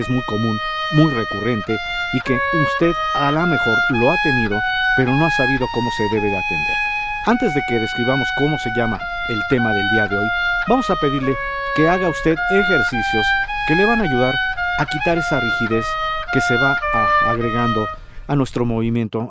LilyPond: \new Staff \with { instrumentName = "oboe" } { \time 4/4 \tempo 4 = 107 dis''2. f''4 | cis''4 dis''4 f''4 gis''4 | fis''4 gis''4 ais''4 gis''4~ | gis''4 fis''2. |
f''4 fis''4 f''4 dis''4 | cis''2 f''4 g''4 | gis''4 fis''4 f''8 fis''16 gis''16 f''4 | dis''4 f''4 d''4 dis''4 | }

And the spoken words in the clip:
es muy común, muy recurrente y que usted a lo mejor lo ha tenido, pero no ha sabido cómo se debe de atender. Antes de que describamos cómo se llama el tema del día de hoy, vamos a pedirle que haga usted ejercicios que le van a ayudar a quitar esa rigidez que se va a, agregando a nuestro movimiento,